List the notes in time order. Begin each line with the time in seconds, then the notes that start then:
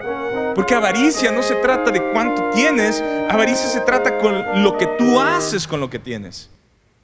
0.00 A#3 C#4 A#4 F#5
0.31 C4 D#4
0.56 C#4 F4 G#4 F5
0.84 F#4 A#4
1.13 G#3 G#4 C5 D#5
1.69 D#4 F5
1.95 G4
2.21 D4 F4 A#4
2.76 D#4 G5
3.04 D4
3.31 C4 C5
3.64 A#3
3.87 G#3 F5
4.43 A#3 D4 A#4
4.73 D#5
4.98 D#3 G4